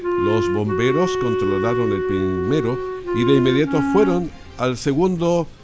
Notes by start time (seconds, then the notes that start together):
0.00 F4
0.66 F#4
3.03 F4
3.61 C#4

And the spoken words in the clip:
Los bomberos controlaron el primero y de inmediato fueron al segundo,